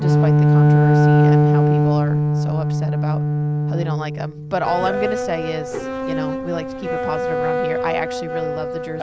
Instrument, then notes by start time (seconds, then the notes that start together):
double bass
0.00 D3
4.65 B3
5.76 C4
6.83 B3